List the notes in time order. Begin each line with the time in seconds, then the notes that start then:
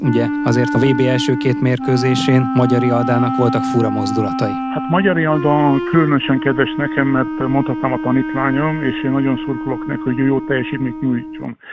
0.00 D4
1.75 C4
5.28 F4
6.17 D#4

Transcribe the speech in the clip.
Ugye azért a VB első két mérkőzésén Magyari Aldának voltak fura mozdulatai. Hát Magyari Alda különösen kedves nekem, mert mondhatnám a tanítványom, és én nagyon szurkolok neki, hogy jó teljesítményt nyújtson.